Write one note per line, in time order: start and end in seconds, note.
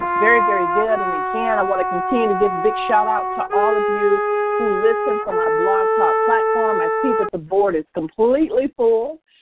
0.00 0.87 F4
0.87 3.50 F#4
3.50 5.26 G#4
5.31 7.29 A4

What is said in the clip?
Very, very good. And again, I want to continue to give a big shout out to all of you who listen from our blog talk platform. I see that the board is completely full.